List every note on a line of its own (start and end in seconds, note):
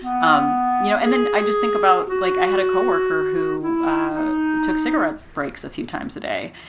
0.00 1.02 B3
1.02 2.05 G#4
2.06 3.60 F#4
3.60 4.11 E4
4.11 5.15 D#4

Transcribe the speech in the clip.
um, you know, and then I just think about like I had a coworker who uh, took cigarette breaks a few times a day,